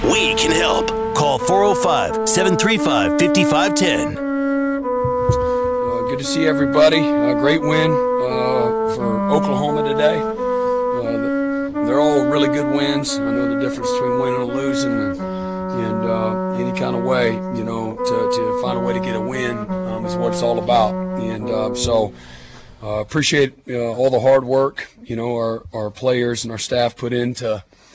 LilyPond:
\new Staff \with { instrumentName = "bassoon" } { \time 4/4 \tempo 4 = 87 a2 b4 a4 | d'2 cis'4 b4~ | b4 cis'4 d'4 b4 | a4 g4 a4 b4 |
cis'4 d'2 cis'4 | b4 cis'4 fis2~ | fis2 b4 fis4 | gis8 fis8 f4 fis4 b,4 | }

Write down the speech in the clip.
We can help. Call 405 735 5510. Uh, good to see everybody. Uh, great win uh, for Oklahoma today. Uh, they're all really good wins. I know the difference between winning and losing, and and uh, any kind of way, you know, to, to find a way to get a win um, is what it's all about. And um, so appreciate all the hard work, you know, our, our players and our staff put into